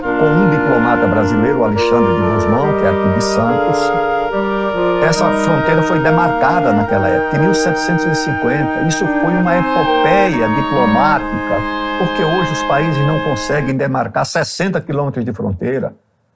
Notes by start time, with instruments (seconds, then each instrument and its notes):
0.00 bassoon A#2, clarinet D4, oboe F4, flute A#4
1.73 bassoon A#3, clarinet F4, oboe A#4, flute D5
2.19 bassoon A3
2.58 bassoon G3, clarinet G4, flute D#5
3.43 bassoon D3, clarinet G#4, flute F5
4.29 bassoon G3, clarinet G4, flute D5
4.73 bassoon F3, clarinet F4
5.12 bassoon G3, clarinet D#4, flute D#5
5.59 bassoon D#3
6.02 bassoon A#3, flute F5
6.42 clarinet D4
6.86 bassoon D#3, clarinet D#4, flute G5
8.58 bassoon D#4
9.02 bassoon D4
9.44 bassoon C4, oboe C5, flute G#5
9.85 bassoon A#3, flute G5
10.31 bassoon G#3, oboe C#5, flute A#5
10.74 bassoon G3
11.17 bassoon G#3, oboe C5, flute G#5